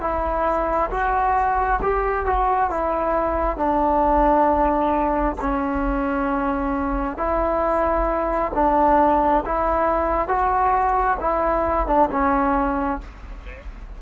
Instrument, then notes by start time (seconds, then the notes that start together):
trombone
0.00 E4
0.90 F#4
1.82 G4
2.25 F#4
2.69 E4
3.57 D4
5.41 C#4
7.17 E4
8.54 D4
9.45 E4
10.27 F#4
11.20 E4
11.87 D4
12.11 C#4